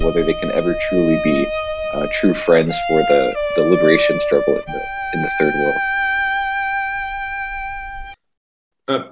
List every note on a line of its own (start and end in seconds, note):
0.00 2.65 D#5
2.68 3.34 F5
3.34 4.65 D5
4.65 8.14 G5